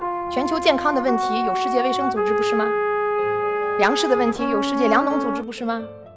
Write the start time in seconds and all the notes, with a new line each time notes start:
0.00 F4
1.07 F#4
2.16 G#4
4.37 C#4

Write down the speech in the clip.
全球健康的问题有世界卫生组织，不是吗？”粮食的问题有世界粮农组织不是吗？